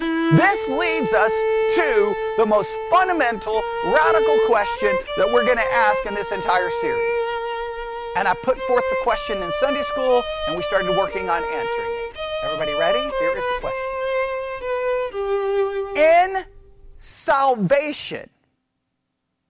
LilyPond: \new Staff \with { instrumentName = "violin" } { \time 4/4 \tempo 4 = 119 e'4 a'2.~ | a'2. ais'4 | a'4 ais'8 c''8 d''4 c''4 | ais'1~ |
ais'4 c''4 d''2 | dis''4 d''4 ais'2 | dis''4 d''4 c''8 b'8 c''4~ | c''4 b'4 g'2 | }